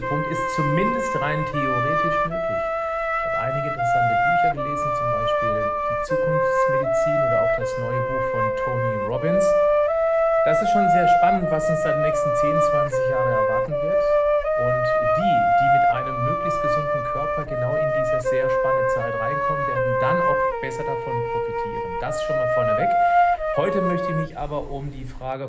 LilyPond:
\new Staff \with { instrumentName = "flute" } { \time 4/4 \tempo 4 = 79 c''2 d''4 e''4~ | e''4 f''4 d''2 | c''4 e''4 c''2 | d''4 e''4 f''4 dis''4 |
d''4 c''4 d''4 dis''4 | f''4 d''2 dis''4 | c''4 cis''4 c''4 ais'4~ | ais'4 dis''4 f''8. dis''16 cis''4 | }